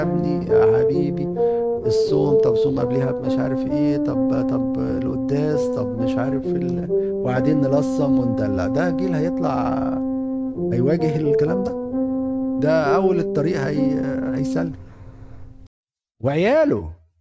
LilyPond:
\new Staff \with { instrumentName = "tuba" } { \time 4/4 \tempo 4 = 131 f4 a4 f4 ais4 | a8 g8 a4 b4 c'4 | d'4 c'2. | b4 c'4 f4 g4 |
c'1~ | c'2. f4 | ais8 a8 b4 c'2 | g2 c'2 | }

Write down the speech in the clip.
ابني يا حبيبي الصوم طب صوم قبلها مش عارف إيه طب طب القداس طب مش عارف ال... وقاعدين نلصم وندلع. ده جيل هيطلع هيواجه الكلام ده؟ ده أول الطريق هي... هيسلم وعياله